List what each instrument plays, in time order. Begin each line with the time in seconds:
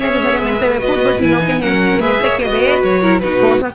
0.00 cello C#4, viola G#4, violin C#5 E5
0.39 cello G#3, violin B4
0.63 cello A3
0.78 cello B3, viola F#4, violin D#5
1.19 cello E3, viola E4, violin G#5
1.40 viola D#4
1.60 cello F#3, viola C#4, violin A#4 F#5
1.99 cello G#3, viola G#4, violin B4 E5
2.20 cello A#3, violin C#5
2.42 cello B3, viola F#4, violin D#5
2.64 violin B4
2.83 cello F#3, violin C#5
3.01 viola E4, violin A#4
3.19 cello B2, viola D#4, violin F#4 B4